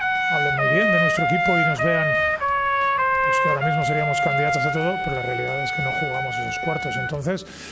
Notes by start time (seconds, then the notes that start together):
0.00 F#5
0.58 D#5
1.16 F5
1.77 D#5
2.40 C#5
2.97 C5
3.60 F5
4.74 F#5